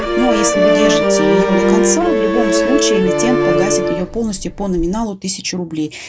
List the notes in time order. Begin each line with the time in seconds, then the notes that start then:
0.00 A#3 F4 D5
0.28 E4
0.52 A3 D4
1.00 G3 G4 A#4
1.49 F4
2.01 A3 E4 A4 C#5
3.01 D3 F4 D5